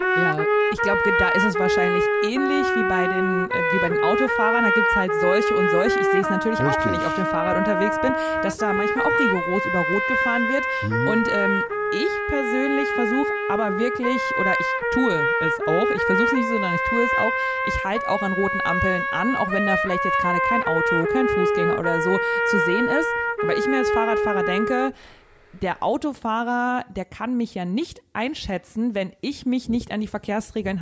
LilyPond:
\new Staff \with { instrumentName = "trumpet" } { \time 4/4 \tempo 4 = 77 fis'8 gis'8 ais'4 gis'4 fis'4~ | fis'8 b'8 gis'8 ais'4 gis'4 g'8 | dis'2. gis'8 ais'8 | c''2 ais'4 gis'4~ |
gis'2 c''4 ais'4 | gis'8 ais'8 c''2 cis''4~ | cis''4 dis''8 cis''8 c''8 ais'8 gis'4 | ais'2 gis'2 | }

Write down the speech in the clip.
Ja, Ich glaube, da ist es wahrscheinlich ähnlich wie bei den, äh, wie bei den Autofahrern. Da gibt's halt solche und solche. Ich sehe es natürlich auch, Richtig. wenn ich auf dem Fahrrad unterwegs bin, dass da manchmal auch rigoros über Rot gefahren wird. Und ähm, ich persönlich versuche aber wirklich, oder ich tue es auch, ich versuche es nicht, sondern ich tue es auch, ich halte auch an roten Ampeln an, auch wenn da vielleicht jetzt gerade kein Auto, kein Fußgänger oder so zu sehen ist. Weil ich mir als Fahrradfahrer denke, der Autofahrer, der kann mich ja nicht einschätzen, wenn ich mich nicht an die Verkehrsregeln